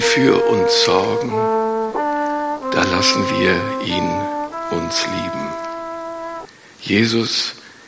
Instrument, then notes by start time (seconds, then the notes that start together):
trombone
0.00 A#3
1.30 A3
1.96 D4
2.60 C4
3.88 D4
4.50 E4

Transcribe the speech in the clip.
für uns sorgen. Da lassen wir ihn uns lieben. Jesus